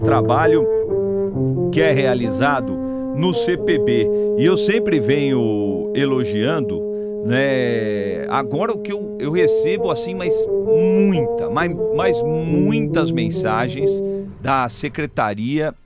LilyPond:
\new Staff \with { instrumentName = "tuba" } { \time 4/4 \tempo 4 = 135 a,4 a4 g4 c8 f8 | g4 c'2~ c'8 ais8 | gis1~ | gis1~ |
gis1~ | gis4 a4 ais4 a8 g8 | a4 ais4 f8 a8 ais4 | d4 e4 fis4 g4 | }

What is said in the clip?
trabalho que é realizado no CPB. E eu sempre venho elogiando, né? Agora o que eu, eu recebo assim, mas muita, mas, mas muitas mensagens da Secretaria